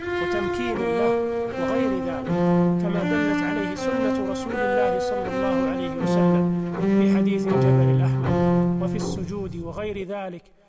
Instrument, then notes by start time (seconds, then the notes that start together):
double bass
0.00 F4
0.77 A#3
1.51 C4
2.27 F3
3.01 D4
3.76 C4
4.52 B3
5.27 C4
6.00 F3
6.79 G3
7.51 C3
8.26 F3